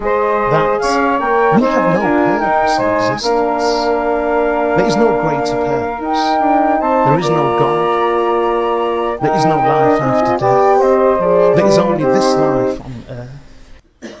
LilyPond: <<
  \new Staff \with { instrumentName = "flute" } { \time 4/4 \tempo 4 = 150 dis''2 f''4 g''4 | gis''2 g''4 gis''4 | f''1~ | f''2. g''4~ |
g''4 a''4 ais''2~ | ais''2. g''4~ | g''4 gis''4 g''4 dis''4 | d''2 c''2 | }
  \new Staff \with { instrumentName = "saxophone" } { \time 4/4 c''2 cis''2 | c''4 ais'2 c''4 | ais'1~ | ais'1~ |
ais'4 c''4 d''2~ | d''2. ais'4 | dis''2 d''4 c''4~ | c''4 b'4 g'2 | }
  \new Staff \with { instrumentName = "horn" } { \time 4/4 gis'2. ais'4 | dis'4 f'4 dis'2 | d'1~ | d'2. dis'4~ |
dis'2 f'2~ | f'2. dis'4 | ais'4 dis'8 f'8 g'2 | gis'4 g'8 f'8 dis'2 | }
  \new Staff \with { instrumentName = "bassoon" } { \time 4/4 gis2 cis'4 ais4 | c'4 d'4 dis'4 gis4 | ais1~ | ais2. dis'4 |
d'4 c'4 ais2~ | ais2. dis'4~ | dis'8 d'8 c'4 b4 c'4 | f4 g4 c'2 | }
>>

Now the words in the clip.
that we have no purpose of existence. There is no greater purpose. There is no God. There is no life after death. There is only this life on earth.